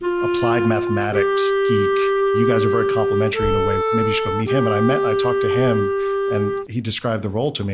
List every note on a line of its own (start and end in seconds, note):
0.01 1.11 F4
1.11 3.33 G4
3.33 4.44 A4
4.45 6.67 G4